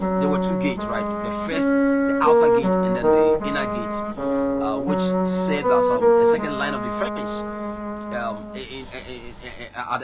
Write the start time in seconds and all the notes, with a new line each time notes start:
0.00 F#3
0.76 G#3
1.50 C#4
2.23 A#3
2.62 F#3
3.01 D#3
3.39 G#3
4.15 C#3
4.86 F#3
5.61 B3
5.99 A#3
6.36 G#3